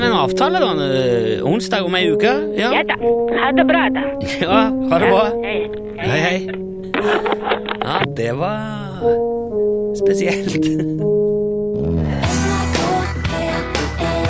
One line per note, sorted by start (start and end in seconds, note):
0.00 1.98 F#3
1.98 2.98 G#3
3.00 3.50 A#3
3.50 3.97 C4
3.97 4.47 C#4
4.50 5.00 C4
5.00 5.50 A#3
5.51 6.01 G#3
6.01 7.00 F#3
7.00 8.00 G#3
8.00 9.00 C#3
9.00 9.50 A#3
9.50 9.99 G#3
9.99 10.49 G3
10.50 10.98 D#3
10.98 11.98 G#3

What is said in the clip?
vi en avtale, da. øh, Onsdag om ei uke. Ja, Ja da. Ha det bra, da. ja ha det bra. Ja, hei. Hei, hei. Ja, det var spesielt.